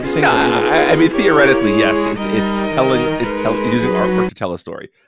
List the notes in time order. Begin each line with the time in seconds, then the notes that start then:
0.00 B3 C#4 F4 G#4
0.56 D#4
1.09 A#3 E4 G4 C#5
1.62 G#3 G#4
2.15 G3 D#4 A#4 D#5
2.70 D#3
3.21 G#3 B4
3.78 F#3 G#4
4.03 F#4